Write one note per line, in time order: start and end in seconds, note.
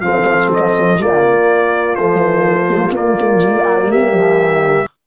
0.00 0.97 F3
0.00 0.99 C4
0.00 1.00 A4
0.00 0.48 F5
0.53 1.01 D#5
1.00 1.98 A#3
1.00 1.96 A#3
1.00 3.90 F4
1.00 1.95 D5
1.95 2.92 F3
1.95 2.93 A3
1.95 2.92 C5
2.92 4.86 A#3
2.92 3.89 A#3
2.92 3.91 D5
3.89 4.86 G3
3.89 4.86 G4
3.89 4.86 E5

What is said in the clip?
Pela classificação de ASA. É, pelo que eu entendi aí na,